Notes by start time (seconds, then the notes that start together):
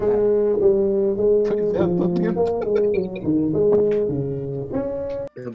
0.00 G#3
0.60 G3
1.16 G#3
1.78 F3
2.35 A#3
2.64 G#3
2.93 F#3
3.23 D#3
3.53 G#3
4.08 C#3
4.72 C#4